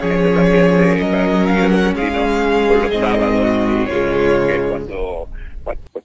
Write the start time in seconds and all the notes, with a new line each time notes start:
0.00 F3 C#4 G#4 C#5
0.98 F#3 A#4 D#5
1.46 F5
1.69 F#5
1.94 G#3 G#4 F5
2.91 G#2 C4 D#5
3.41 F#4
3.85 C#3 G#3 F4 C#5